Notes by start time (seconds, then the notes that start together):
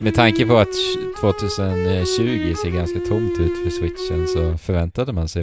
0.02 E4
0.58 F#4
1.13 G#4
1.70 A4
1.99 F#4
2.25 D#4
2.53 G#4
2.71 F#4
2.83 F4
3.94 F#4